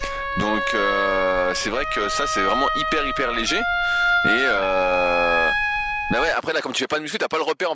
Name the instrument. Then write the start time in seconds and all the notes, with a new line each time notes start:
oboe
0.00 C#5
1.73 D#5
3.46 F5
4.60 G#5